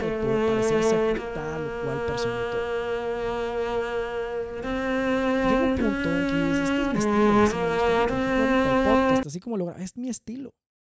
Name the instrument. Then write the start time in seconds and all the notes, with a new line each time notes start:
cello
0.00 A3
1.16 A#3
4.63 C4
5.81 C#4
6.95 G#3
7.51 A#3
8.09 C4